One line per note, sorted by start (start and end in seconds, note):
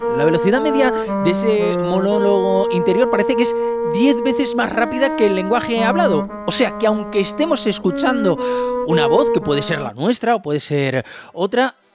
0.00 0.52 A#3
0.53 1.06 A3
1.06 1.57 G3
1.57 2.08 F3
2.08 4.69 A#3
4.71 5.75 D#4
5.75 6.27 G3
6.27 7.83 G#3
7.84 8.35 C#4
8.35 8.87 B3
8.87 9.39 A#3
9.39 9.90 G#3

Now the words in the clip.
La velocidad media de ese monólogo interior parece que es 10 veces más rápida que el lenguaje hablado. O sea que aunque estemos escuchando una voz, que puede ser la nuestra o puede ser otra,